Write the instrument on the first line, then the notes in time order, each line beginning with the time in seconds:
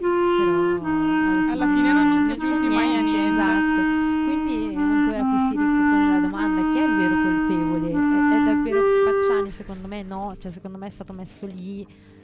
clarinet
0.00 F4
0.80 D#4
1.56 D4
2.37 D#4
4.73 D4
5.14 C4
5.53 D4
6.33 D#4
7.89 D4
8.68 G4